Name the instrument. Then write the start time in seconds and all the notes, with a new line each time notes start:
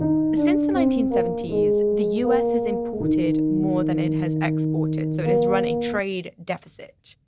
tuba
0.00 D#4
0.36 D4
0.73 C4
1.10 A#3
1.50 G#3
2.24 A#3
3.00 D#3
5.23 A#3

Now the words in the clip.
Since the 1970s, the US has imported more than it has exported. So it has run a trade deficit.